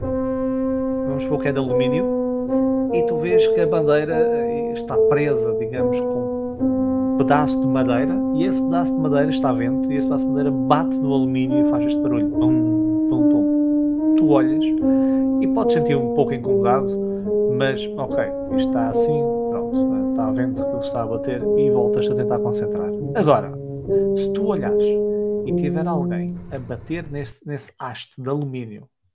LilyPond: \new Staff \with { instrumentName = "tuba" } { \time 4/4 \tempo 4 = 73 c'2 b4 c'8 ais8 | a4 ais4 a4 b4 | c'1~ | c'2 d'4 dis'4 |
d'4 dis'4 c'4 ais4 | g4 gis4 cis'8 c'8 ais4 | c'4 cis'4 gis2 | cis4 g4 gis4 f4 | }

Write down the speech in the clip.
vamos supor que é de alumínio, e tu vês que a bandeira está presa, digamos, com um pedaço de madeira e esse pedaço de madeira está a vento e esse pedaço de madeira bate no alumínio e faz este barulho. Pum, pum, pum. Tu olhas e podes sentir um pouco incomodado, mas ok, isto está assim, pronto, está a vento, aquilo está a bater e voltas a tentar concentrar. Agora, Se tu olhares e tiver alguém a bater nesse, nesse haste de alumínio,